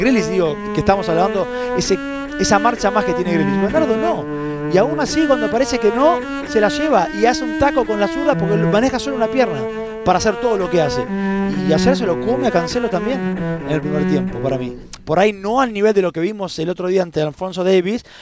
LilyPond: \new Staff \with { instrumentName = "cello" } { \time 4/4 \tempo 4 = 130 a4 gis4 a4 b4 | cis'4 d'4 b4 g4 | a4 d2 d'4 | ais4 b8 cis'8 d'4 dis'4~ |
dis'4 e'4 e4 a4~ | a2 ais4 b4 | g4 fis4 b,4 b8 ais8 | gis8 fis8 e8 cis8 fis4 b,4 | }